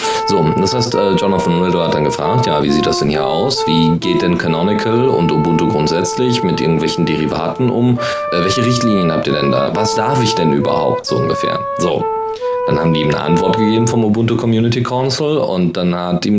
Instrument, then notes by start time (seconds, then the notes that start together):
saxophone
0.01 A4
0.89 A#4
2.20 A4
2.63 F4
3.08 G4
3.52 A4
3.97 E4
4.42 A4
7.95 D5
9.25 C#5
9.70 A4
10.58 B4
11.04 C#5
11.95 A4
12.38 B4
13.22 A4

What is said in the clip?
So, das heißt, äh, Jonathan Riddle hat dann gefragt, ja, wie sieht das denn hier aus? Wie geht denn Canonical und Ubuntu grundsätzlich mit irgendwelchen Derivaten um? Äh, welche Richtlinien habt ihr denn da? Was darf ich denn überhaupt so ungefähr? So, dann haben die ihm eine Antwort gegeben vom Ubuntu Community Council und dann hat ihm